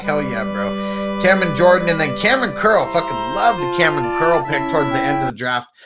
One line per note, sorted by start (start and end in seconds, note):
0.00 2.65 G3
0.00 3.55 G4
0.00 2.67 B4
0.00 2.69 D5
2.67 3.57 E4
2.67 4.00 C5
2.67 3.58 A#5
3.55 4.43 F4
3.55 4.45 F4
3.55 4.90 A5
4.02 4.43 D5
4.43 5.30 C#4
4.43 5.30 E4
4.43 5.30 E5
4.90 5.30 G5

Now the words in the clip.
Hell yeah, bro. Cameron Jordan and then Kamren Curl. Fucking love the Kamren Curl pick towards the end of the draft.